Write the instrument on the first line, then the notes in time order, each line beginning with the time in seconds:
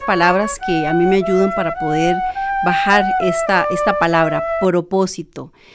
flute
0.00 C#5
0.59 F#5
1.19 E5
1.74 F#5
2.34 G5
2.91 F#5
3.20 E5
3.46 D5
4.09 E5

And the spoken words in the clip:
palabras que a mí me ayudan para poder bajar esta, esta palabra, propósito.